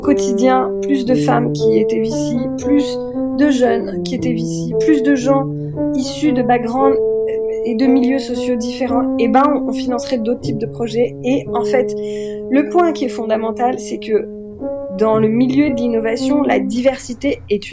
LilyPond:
\new Staff \with { instrumentName = "tuba" } { \time 4/4 \tempo 4 = 115 g2 d4 a4 | d'8 c'8 b4 c'4 g8 f8 | e4 a4 d4 d'8 cis'8 | b4 a2 ais4 |
b4 c'2 cis'4 | cis2 gis2~ | gis1 | cis'4 cis4 cis'4 c'4 | }